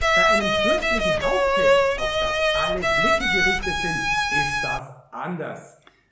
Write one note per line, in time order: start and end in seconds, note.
0.01 0.40 E5
0.40 0.80 D#5
0.81 0.99 E5
0.99 1.19 D#5
1.20 1.98 C#5
1.98 2.78 D#5
2.82 3.20 E5
3.20 3.60 F#5
3.62 4.79 G#5